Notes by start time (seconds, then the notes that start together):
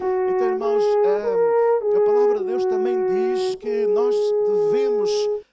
0.00 F#4
0.60 G#4
1.23 A#4
1.81 G#4
2.36 F#4
3.62 G#4